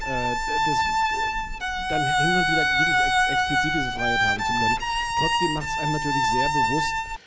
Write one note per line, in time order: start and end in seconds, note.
0.00 1.60 A5
1.60 3.97 F#5
3.97 4.37 G5
4.38 4.78 A5
4.80 5.60 A#5
5.60 7.16 A5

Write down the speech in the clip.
Äh, das, dann hin und wieder wirklich ex explizit diese Freiheit haben zu können. Mhm. Trotzdem macht es einem natürlich sehr bewusst,